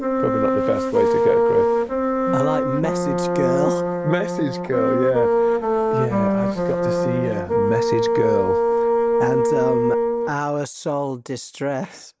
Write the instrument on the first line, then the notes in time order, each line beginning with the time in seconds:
bassoon
0.00 C4
0.92 A#3
1.88 C4
2.81 F3
4.70 C4
5.13 A#3
5.60 A3
6.10 G3
6.55 F3
7.48 A#3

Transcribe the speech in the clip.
probably not the best way to get a grade. I like Message Girl. Message girl, yeah, yeah. I just got to see a message girl. and um, Our Soul Distress.